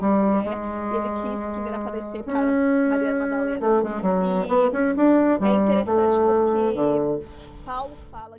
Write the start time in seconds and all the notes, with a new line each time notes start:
0.00 G3
0.44 G#3
2.26 C#4
3.60 A3
3.82 G#3
4.01 F#3
4.48 B3
4.72 C#4
4.96 D4
5.39 G3
5.85 A3
6.74 D3